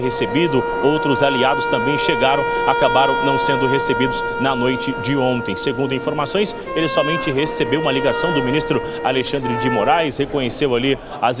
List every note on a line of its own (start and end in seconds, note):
0.00 6.63 A#4
6.65 7.35 C5
7.35 9.41 A#4
9.41 10.11 A4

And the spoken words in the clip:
recebido. Outros aliados também chegaram, acabaram não sendo recebidos na noite de ontem. Segundo informações, ele somente recebeu uma ligação do ministro Alexandre de Moraes, reconheceu ali as